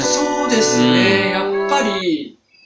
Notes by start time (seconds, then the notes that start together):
0.00 B3 D4 F#4 B4
0.51 A3
1.01 G3 G4
1.51 E4 C#5